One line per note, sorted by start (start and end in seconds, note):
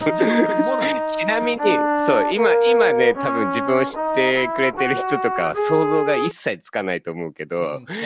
0.00 1.57 D#4
1.58 2.35 D4
2.35 3.14 A#3
3.14 3.93 C#4
3.95 4.34 D#4
4.34 4.74 E4
4.77 5.54 F#4
5.54 6.31 G#4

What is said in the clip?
じゅんくんもなの？ちなみに、そう、今、今ね、多分自分を知ってくれてる人とかは想像が一切つかないと思うけど、